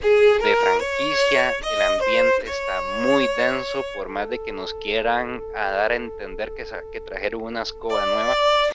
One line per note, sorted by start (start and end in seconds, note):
0.02 0.40 G#4
0.40 0.80 A#4
0.80 1.61 C#5
1.62 2.00 D#5
2.00 2.40 C5
2.46 4.05 C#5
4.05 7.89 A4
7.89 8.71 D5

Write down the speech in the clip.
de franquicia. El ambiente está muy denso, por más de que nos quieran a dar a entender que, que trajeron una escoba nueva